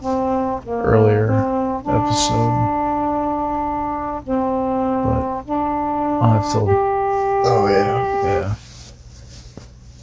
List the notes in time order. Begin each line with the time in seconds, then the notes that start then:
0.00 C4
0.62 A#3
1.24 C4
1.81 D4
4.23 C4
5.43 D4
6.63 G4